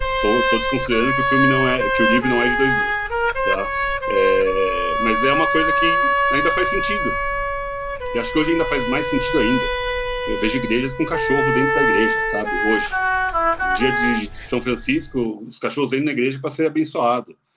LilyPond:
\new Staff \with { instrumentName = "oboe" } { \time 4/4 \tempo 4 = 135 c''2 cis''2 | c''4 gis'2 ais'8 c''8 | cis''4 c''4 cis''2~ | cis''1~ |
cis''2 b'2~ | b'1~ | b'4 a'2. | gis'4 fis'4 e'8 fis'8 gis'4 | }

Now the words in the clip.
Tô, tô desconsiderando que o filme não é, que o livro não é de 2000, tá? É, mas é uma coisa que ainda faz sentido. E acho que hoje ainda faz mais sentido ainda. Eu vejo igrejas com cachorro dentro da igreja, sabe? Hoje. Dia de São Francisco, os cachorros dentro da igreja para ser abençoado.